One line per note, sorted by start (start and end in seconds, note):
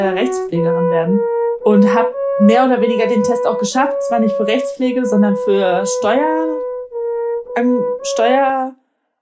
0.00 0.52 F#4
0.54 1.05 B4
1.05 1.58 A#4
1.60 2.11 B4
2.11 2.64 C#5
2.65 3.71 B4
3.71 4.77 C#5
4.79 6.91 B4
6.91 7.44 A#4
7.46 7.98 B4
7.98 8.50 C#5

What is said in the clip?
Rechtspflegerin werden und habe mehr oder weniger den Test auch geschafft. Zwar nicht für Rechtspflege, sondern für Steuer, an, Steuer,